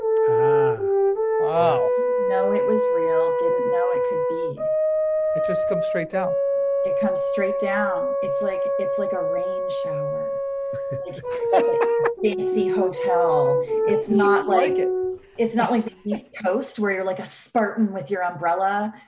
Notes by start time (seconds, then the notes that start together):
0.00 A4
0.78 G4
1.15 A4
1.53 B4
4.57 D#5
6.11 C#5
11.23 B4
11.39 A#4
12.17 F#4
12.94 B4
13.67 A4
14.07 G4
14.43 F#4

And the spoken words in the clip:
Ah. Wow. No, it was real. Didn't know it could be. It just comes straight down. It comes straight down. It's like it's like a rain shower. Like, like fancy hotel. It's, it's not like, like, it. It's not like the East Coast where you're like a Spartan with your umbrella.